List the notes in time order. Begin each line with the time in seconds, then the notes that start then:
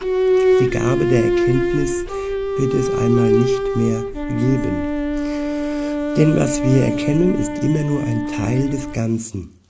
0.01 F#4
0.69 F4
2.08 G4
4.13 D4